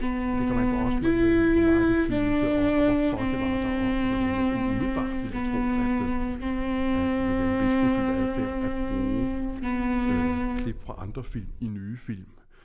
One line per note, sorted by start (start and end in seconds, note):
0.00 1.03 B3
1.03 2.10 E4
2.10 3.17 D4
3.17 5.31 C4
5.32 6.39 B3
6.40 9.61 C4
9.61 10.69 B3